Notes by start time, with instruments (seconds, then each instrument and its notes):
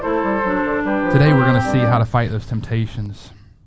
0.00 bassoon A3, clarinet E4, oboe A4, flute C5
0.23 bassoon G3
0.43 bassoon F#3, clarinet D4
0.64 bassoon D3
0.84 bassoon G3, oboe G4, flute B4
1.02 bassoon F3
1.23 bassoon E3, clarinet C4, flute C5
1.45 bassoon C3
1.63 bassoon G2, flute D5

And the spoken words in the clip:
Today we're going to see how to fight those temptations.